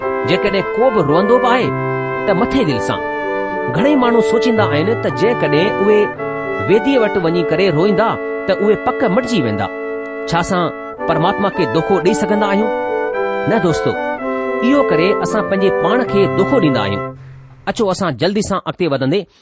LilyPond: <<
  \new Staff \with { instrumentName = "trumpet" } { \time 4/4 \tempo 4 = 112 c''2 d''4 c''4~ | c''4 d''2 e''4~ | e''4. d''2 e''8~ | e''8 fis''4 e''2~ e''8~ |
e''1~ | e''8 d''4 a''8 g''8 fis''4.~ | fis''8 g''4 fis''4 e''4.~ | e''8 d''4. e''2 | }
  \new Staff \with { instrumentName = "horn" } { \time 4/4 g'4 a'4 b'4 g'4~ | g'4. a'8 b'8 a'8 b'8 a'8~ | a'4 g'8 fis'2 a'8~ | a'1~ |
a'1~ | a'8 g'8 fis'8 a'2 b'8~ | b'4. c''8 d''8 g'4 a'8~ | a'4 g'2. | }
  \new Staff \with { instrumentName = "trombone" } { \time 4/4 e'4. f'4. e'4~ | e'4 d'2.~ | d'8 cis'4 d'2 cis'8~ | cis'8 d'4 cis'2~ cis'8~ |
cis'1~ | cis'8 d'4 e'4 d'4.~ | d'8 e'4. d'8 c'4.~ | c'4 b4 c'2 | }
  \new Staff \with { instrumentName = "tuba" } { \time 4/4 c'8 b8 a4 g4 c4 | c'4 b8 a8 g8 fis8 g8 a8~ | a8 a,4 d4 b4 a8 | g8 fis8 g8 a2~ a8~ |
a1~ | a8 b4 cis'4 d'8 cis'8 b8 | a8 g4 a8 b8 c'8 b8 a8 | g8 f8 g4 c2 | }
>>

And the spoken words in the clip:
जेकॾहिं को बि रोअंदो बि आहे त मथे दिलि सां घणेई माण्हू सोचींदा आहिनि त जेकॾहिं उहे वेदीअ वटि वञी करे रोईंदा त उहे पक मटिजी वेंदा छा असां परमात्मा खे दोखो ॾेई सघंदा आहियूं न दोस्तो इहो करे असां पंहिंजे पाण खे दोखो ॾींदा आहियूं अचो असां जल्दी सां अॻिते वधंदे